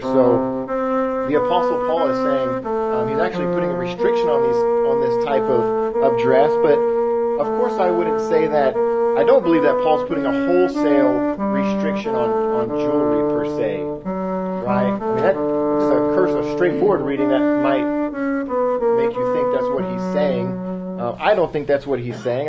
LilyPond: \new Staff \with { instrumentName = "bassoon" } { \time 4/4 \tempo 4 = 91 c4 c'4 b4 c'4 | a4 f4 ais2 | a4 ais2~ ais16 a8.~ | a4~ a16 ais4 b4 cis'8.~ |
cis'16 d'4 g4 a4 d8.~ | d4~ d16 fis4 g8 a8 d8.~ | d2 d'4. cis'8 | b8 ais8 b4 fis2 | }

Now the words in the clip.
So the apostle Paul is saying, um, he's actually putting a restriction on these, on this type of, of dress, but of course I wouldn't say that, I don't believe that Paul's putting a wholesale restriction on, on jewelry per se. Right? I mean, that, just a curse, a straightforward reading that might make you think that's what he's saying. Uh, I don't think that's what he's saying.